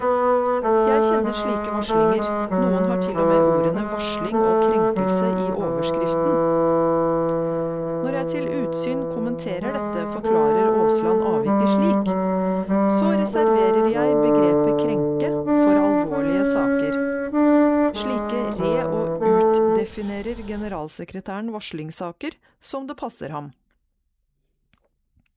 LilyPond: \new Staff \with { instrumentName = "bassoon" } { \time 4/4 \tempo 4 = 97 b4 a4 gis4 a8 gis8 | fis4 e4 gis4 a4 | fis4 e2.~ | e2.~ e8 gis8~ |
gis8 a2 g4 fis8~ | fis8 g4 a4 d4.~ | d4 d'4 cis'2 | d'4 gis4 e4 a4 | }